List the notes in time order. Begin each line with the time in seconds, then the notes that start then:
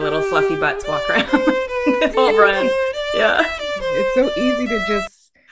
0.00 G4
0.83 D5
1.27 C5
1.67 B4
2.12 A4
2.52 C5
2.93 D5
3.39 E5
3.59 D5
3.80 C5
4.22 D5
4.66 E5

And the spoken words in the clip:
little fluffy butts walk around the whole run. Yeah. It's so easy to just